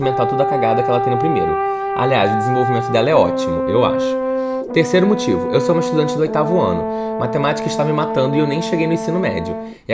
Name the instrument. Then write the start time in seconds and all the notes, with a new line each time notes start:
horn
0.00 G4
3.09 C4
4.68 B3
6.25 A3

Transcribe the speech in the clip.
mental toda cagada que ela tem no primeiro. Aliás, o desenvolvimento dela é ótimo, eu acho. Terceiro motivo, eu sou uma estudante do oitavo ano. Matemática está me matando e eu nem cheguei no ensino médio. E